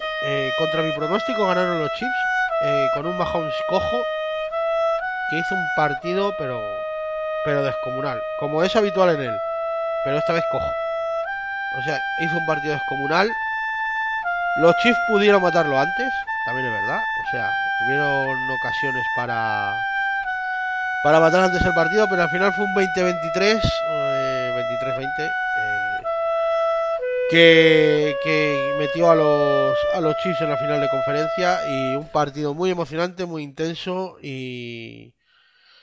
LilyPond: \new Staff \with { instrumentName = "clarinet" } { \time 4/4 \tempo 4 = 60 dis''4 e''4 fis''8 e''8 dis''4~ | dis''8 e''8 fis''4 dis''2~ | dis''4~ dis''16 e''2 g''8.~ | g''4~ g''16 a''4 f''4 g''8.~ |
g''16 a''4 g''4 a''4 g''8.~ | g''16 fis''2~ fis''8. e''4~ | e''4 fis''4 e''4 b'4 | cis''4 d''4 e''2 | }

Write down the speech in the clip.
Eh, contra mi pronóstico ganaron los Chiefs eh, con un Mahomes cojo que hizo un partido pero pero descomunal, como es habitual en él, pero esta vez cojo. O sea, hizo un partido descomunal. Los Chiefs pudieron matarlo antes, también es verdad. O sea, tuvieron ocasiones para para matar antes el partido, pero al final fue un 20-23, eh, 23-20, eh, que, que, metió a los, a los Chiefs en la final de conferencia y un partido muy emocionante, muy intenso y,